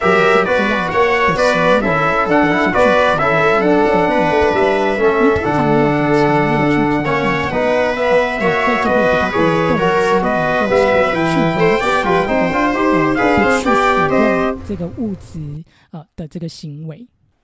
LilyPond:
<<
  \new Staff \with { instrumentName = "trumpet" } { \time 4/4 \tempo 4 = 132 e''4 d''4 fis''4 d''4 | e''4 fis''4 d''4 e''4 | fis''2 e''2 | fis''1~ |
fis''4. e''2 dis''8~ | dis''8 cis''2 dis''4 e''8~ | e''8 g''2.~ g''8 | c''4 f''4 g''4 dis''4 | }
  \new Staff \with { instrumentName = "viola" } { \time 4/4 ais'4 b'4 cis''4 b'4 | a'2 b'4 a'4~ | a'4 b'2 a'4~ | a'2.~ a'8 cis''8~ |
cis''8 b'2 cis''4 b'8~ | b'4. ais'4 b'4.~ | b'4. c''8 d''8 b'8 c''4~ | c''4 b'8 c''8 d''4 c''4 | }
  \new Staff \with { instrumentName = "trombone" } { \time 4/4 g'4 fis'2. | e'4 d'8 e'8 fis'4 e'4 | d'2. cis'4 | d'2.~ d'8 cis'8~ |
cis'8 dis'4 b4 fis'4.~ | fis'8 gis'4 fis'2 b8~ | b8 e'4. g'8 f'8 dis'8 f'8 | g'4 gis'4 g'2 | }
  \new Staff \with { instrumentName = "tuba" } { \time 4/4 fis4 b4 ais4 b4 | cis'4 d'4 b4 cis'4 | d'8 cis'8 b8 a8 g4 a4 | d2~ d8 d'4 ais8~ |
ais8 b2 ais4 b8~ | b8 e4 fis4 b4 g8 | fis8 e4 a8 b8 g8 c'8 d'8 | dis'4 d'8 c'8 b4 c'4 | }
>>